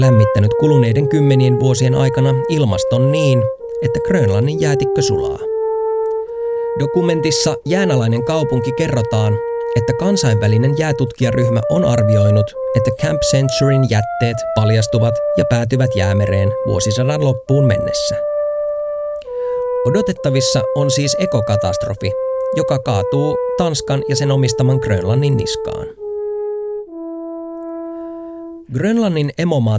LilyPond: \new Staff \with { instrumentName = "horn" } { \time 4/4 \tempo 4 = 67 c''8 ais'8 gis'4 ais'4 c''4 | ais'4 g'4 a'4 ais'4~ | ais'8 a'8 ais'2.~ | ais'8 c''8 d''4 c''8 d''8 e''8 f''8 |
e''8 d''4 c''2 d''8~ | d''4. b'4 c''4 d''8~ | d''8 c''4 b'4 a'4.~ | a'4 gis'4 e'2 | }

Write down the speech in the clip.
lämmittänyt kuluneiden kymmenien vuosien aikana ilmaston niin, että Grönlannin jäätikkö sulaa. Dokumentissa Jäänalainen kaupunki kerrotaan, että kansainvälinen jäätutkijaryhmä on arvioinut, että Camp Centuryn jätteet paljastuvat ja päätyvät jäämereen vuosisadan loppuun mennessä. Odotettavissa on siis ekokatastrofi, joka kaatuu Tanskan ja sen omistaman Grönlannin niskaan. Grönlannin emomaa